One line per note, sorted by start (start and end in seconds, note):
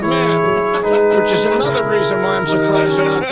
0.00 0.41 E3
0.00 0.82 E4
0.00 2.43 G#4
0.00 0.82 C#5
0.44 0.84 F#3
0.82 1.63 G#3
0.82 1.63 D#4
0.82 1.64 B4
1.63 2.43 C#3
1.63 2.46 E4
1.63 3.24 A#4
2.43 3.24 D#3
2.43 2.86 D#4
2.43 3.24 G4
2.87 3.24 C#4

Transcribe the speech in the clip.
man, which is another reason why I'm surprised they're not